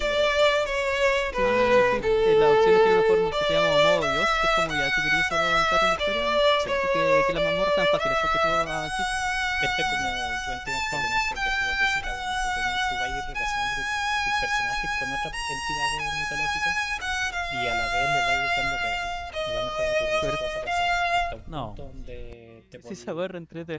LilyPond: \new Staff \with { instrumentName = "violin" } { \time 4/4 \tempo 4 = 90 d''4 cis''4 b'4 a'4~ | a'4 d''4 e''4 fis''4 | e''4 d''4 cis''4 d''4 | e''4 fis''2. |
a''4 g''4 fis''2 | gis''2. ais''4 | gis''4. fis''8 f''2~ | f''4 dis''2 f''4 | }